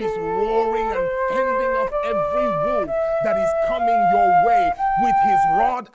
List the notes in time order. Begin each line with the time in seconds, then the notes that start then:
0.00 A4
0.94 C5
1.90 D5
2.86 E5
3.78 F5
4.76 G5